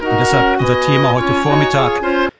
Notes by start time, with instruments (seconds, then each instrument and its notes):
0.00 bassoon D#4, clarinet F#4, oboe A#4, flute F#5
0.30 bassoon C#4
0.58 bassoon B3, oboe D#5, flute G#5
1.15 bassoon C#4, clarinet F4, oboe C#5
1.45 bassoon D#4, clarinet F#4
1.71 bassoon F4, clarinet G#4
2.00 bassoon C#4, clarinet F4, oboe C5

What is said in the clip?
Und deshalb unser Thema heute Vormittag.